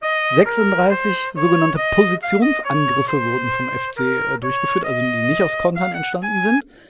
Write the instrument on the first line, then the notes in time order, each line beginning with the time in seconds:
trumpet
0.01 D#5
0.45 A#4
0.89 C5
1.35 C#5
1.75 D#5
2.22 F5
2.41 D#5
2.64 C#5
3.07 C5
3.96 A#4
4.42 C#5
4.83 D#5
5.75 F5
5.94 F#5
6.21 G#5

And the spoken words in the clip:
36 sogenannte Positionsangriffe wurden vom FC äh, durchgeführt, also die nicht aus Kontern entstanden sind.